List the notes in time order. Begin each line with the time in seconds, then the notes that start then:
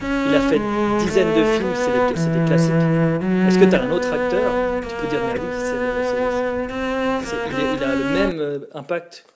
0.00 C#4
0.54 G#3
1.09 A3
1.61 B3
2.14 E3
3.20 F#3
3.76 B3
4.82 A#3
5.36 B3
6.69 C4
7.23 A#3
7.51 C4
7.78 C#4